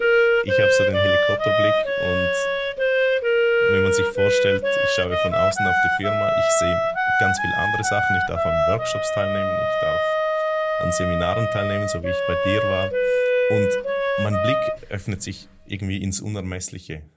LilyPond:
\new Staff \with { instrumentName = "clarinet" } { \time 4/4 \tempo 4 = 130 ais'4 c''4 d''4 dis''4 | cis''2 c''4 ais'4~ | ais'4 b'4 cis''4 dis''8 e''8 | fis''4 e''2 fis''4 |
gis''4 fis''4 e''4 dis''4~ | dis''1~ | dis''2 cis''2 | b'2 cis''4 dis''4 | }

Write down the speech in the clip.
ich habe so den Helikopterblick und wenn man sich vorstellt, ich schaue von außen auf die Firma, ich sehe ganz viel andere Sachen, ich darf an Workshops teilnehmen, ich darf an Seminaren teilnehmen, so wie ich bei dir war. Und mein Blick öffnet sich irgendwie ins Unermessliche.